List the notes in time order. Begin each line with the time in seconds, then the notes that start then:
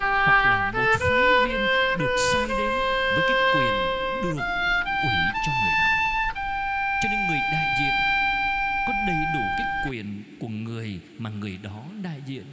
0.00 G4
0.73 A4
1.00 B4
1.48 C5
1.98 B4
2.48 C5
4.37 F5
4.85 G5
5.33 A5
6.35 G5